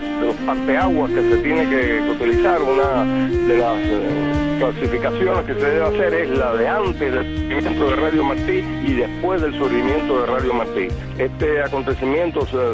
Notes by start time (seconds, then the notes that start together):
0.00 D4
0.38 C4
1.08 F4
1.46 C4
1.83 D4
2.21 F4
2.56 G4
2.92 C4
3.28 F4
3.64 D#4
4.00 D4
4.76 A#3
5.51 G#3
6.24 A#3
6.94 D#4
9.51 D4
10.26 A#3